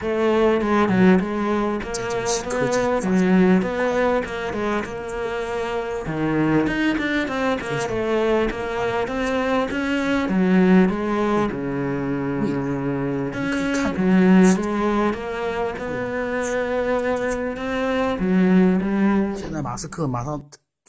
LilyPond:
\new Staff \with { instrumentName = "cello" } { \time 4/4 \tempo 4 = 99 a4 gis8 fis8 gis4 ais4 | b4 fis4 b4 ais8 gis8 | ais2 dis4 dis'8 d'8 | c'8 ais8 a4 ais4 c'4 |
cis'4 fis4 gis4 cis4~ | cis2 cis'4 fis4 | gis4 ais4 b2~ | b4 c'4 fis4 g4 | }